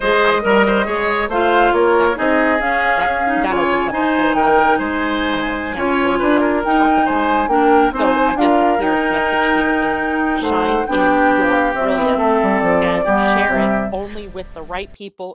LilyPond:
<<
  \new Staff \with { instrumentName = "flute" } { \time 4/4 \tempo 4 = 138 dis''2. f''4 | cis''4 dis''4 f''2 | gis''2 g''4 gis''4~ | gis''2.~ gis''16 g''8.~ |
g''16 gis''4 g''4 gis''4 f''8.~ | f''16 g''2.~ g''8. | fis''4 g''4. f''8 e''4~ | e''4 d''2 e''4 | }
  \new Staff \with { instrumentName = "oboe" } { \time 4/4 c''4 ais'8 c''8 cis''4 c''4 | ais'4 gis'2. | cis''4 c''4 ais'4 c''4~ | c''4~ c''16 cis''4 b'8 ais'4~ ais'16~ |
ais'16 c''4 ais'4 c''4 ais'8.~ | ais'1 | c''4 g'2. | a'2 g'2 | }
  \new Staff \with { instrumentName = "clarinet" } { \time 4/4 gis'4 ais'4 gis'4 f'4~ | f'4 dis'4 cis'4. dis'8 | f'4 dis'2.~ | dis'4~ dis'16 f'2 dis'8.~ |
dis'4~ dis'16 d'4 dis'4 f'8.~ | f'16 dis'2.~ dis'8.~ | dis'4 d'2 c'4~ | c'2 b4 g4 | }
  \new Staff \with { instrumentName = "bassoon" } { \time 4/4 gis4 g4 gis4 a4 | ais4 c'4 cis'2 | cis4 dis'4 dis4 gis4~ | gis4~ gis16 cis'4 d'4 dis'8.~ |
dis'16 gis4 ais4 c'4 d'8.~ | d'16 dis'2.~ dis'8. | a4 b2 c'8 b8 | a8 g8 f4 g4 c4 | }
>>